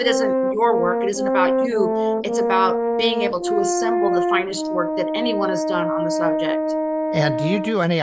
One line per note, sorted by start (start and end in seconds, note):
0.00 0.56 C4
0.57 1.12 A#3
1.14 1.69 C4
1.69 2.23 A3
2.23 3.34 A#3
3.35 4.46 F4
4.46 7.80 D#4